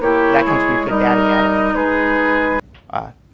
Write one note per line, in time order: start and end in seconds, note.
0.00 0.43 A#3
0.00 0.87 E4
0.00 0.44 G4
0.00 0.88 C#5
0.44 0.89 G#3
0.44 0.86 G#4
0.86 1.74 G3
0.86 2.60 D#4
0.86 1.73 A#4
0.86 1.74 D#5
1.74 2.60 G#3
1.74 2.60 G#4
1.74 2.60 B4